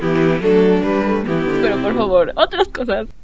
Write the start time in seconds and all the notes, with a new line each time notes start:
0.00 E3 B3 E4 G4
0.40 F#3 A3 D4 A4
0.82 G3 B4
1.05 A3
1.26 E3 B3 E4 G4
1.45 D3
1.66 C3 C4
1.87 B2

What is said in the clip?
Pero por favor, otras cosas,